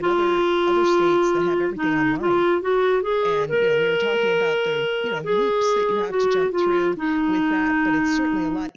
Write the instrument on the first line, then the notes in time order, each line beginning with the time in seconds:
clarinet
0.00 F4
1.74 D#4
2.19 F4
2.61 F#4
3.02 G#4
3.48 A#4
5.23 G#4
6.09 F#4
6.51 F4
6.96 D#4